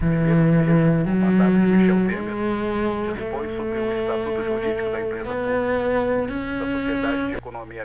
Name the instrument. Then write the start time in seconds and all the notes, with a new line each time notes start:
cello
0.00 E3
1.05 F#3
2.10 G#3
3.19 A3
5.24 B3
6.29 C#4